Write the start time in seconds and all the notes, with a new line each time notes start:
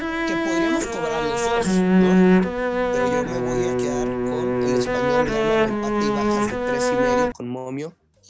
0.00 E4
0.83 A#3
1.65 F#3
2.43 B3
3.26 B2
4.85 B3
5.28 A3
5.68 G#3
6.50 B3